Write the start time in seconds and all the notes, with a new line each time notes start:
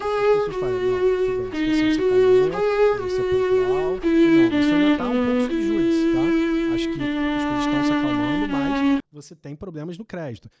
0.00 G#4
0.51 F#4
1.52 D#4
1.98 F#4
2.53 G#4
2.98 F#4
4.03 E4
4.50 D4
4.98 B3
5.49 E4
6.99 D4
8.49 C#4